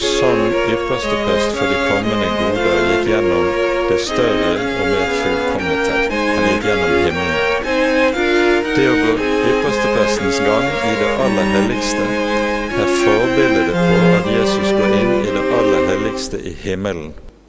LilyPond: <<
  \new Staff \with { instrumentName = "violin" } { \time 4/4 \tempo 4 = 118 cis''2 dis''4 f''4 | dis''4 f''4 cis''2 | dis''4 f''2 g''4 | gis''4 f''4 g''4 gis''4 |
f''4 fis''4 gis''2 | f''2 ais''4 gis''4~ | gis''4. g''4. f''4 | d''2 c''2 | }
  \new Staff \with { instrumentName = "violin" } { \time 4/4 gis'4 ais'8 cis''4 c''8 cis''4 | c''2 ais'2 | gis'2. ais'4 | c''4 gis'4 cis''4 c''4 |
ais'2 gis'4 c''4 | cis''2. c''4~ | c''4 cis''4 c''2~ | c''4 b'4 g'2 | }
  \new Staff \with { instrumentName = "viola" } { \time 4/4 f'2 gis'2~ | gis'4 f'2. | dis'4 cis'2. | dis'4 cis'8 f'8 ais'4 dis'4 |
f'4 dis'2 gis'4~ | gis'4 ais'4 dis'2~ | dis'4 f'4 e'4 gis'4 | g'4. f'8 dis'2 | }
  \new Staff \with { instrumentName = "cello" } { \time 4/4 cis'8 c'8 ais4 gis4 cis'4 | gis4 a4 ais2 | c'4 cis'4 b4 ais4 | gis4 cis'4 ais4 c'4 |
d'4 dis'4 c'4 gis4 | cis'4 ais8 gis8 g4 gis4~ | gis4 cis'4 c'4 f4 | g2 c'2 | }
>>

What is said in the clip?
som ypperste prest for de kommende goder gikk gjennom det større og mer fullkomne telt. Han gikk gjennom himlene. Det å gå yppersteprestens gang i det aller helligste er forbildet på at Jesus går inn i det aller helligste i himmelen,